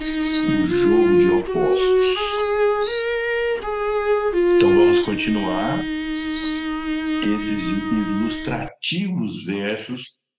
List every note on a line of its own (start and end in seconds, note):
0.00 0.69 D#4
0.69 1.41 F4
1.47 2.15 F#4
2.15 2.87 G#4
2.87 3.59 A#4
3.62 4.32 G#4
4.32 5.03 F4
5.03 8.65 D#4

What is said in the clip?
o jogo de opostos. Então vamos continuar esses ilustrativos versos